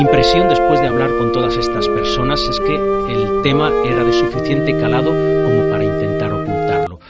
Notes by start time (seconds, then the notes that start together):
0.00 A3 F4 C5 F5
0.87 A#3 A#4 D5
1.73 G#3
2.58 G3 G4
3.47 A#3 G#4
3.89 F4
4.31 D#3 G4 D#5
6.46 G#4 F5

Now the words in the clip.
impresión después de hablar con todas estas personas es que el tema era de suficiente calado como para intentar ocultarlo.